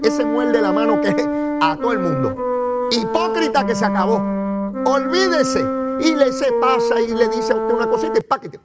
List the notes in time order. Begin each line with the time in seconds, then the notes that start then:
0.00 D4
1.77 C4
2.35 B3
2.93 A3
3.55 G3
4.72 C4
6.47 A#3
7.09 A3